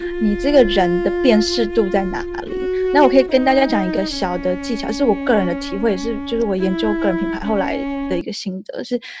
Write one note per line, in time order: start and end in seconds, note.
0.00 2.47 F4
2.47 3.29 F#4
3.29 4.10 D#4
4.10 6.57 C#4
6.59 7.41 E4
7.42 8.21 C#4